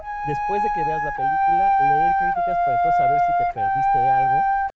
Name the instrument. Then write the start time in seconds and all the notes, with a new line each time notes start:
flute
0.00 G#5
1.17 G5
2.34 F5
3.55 G5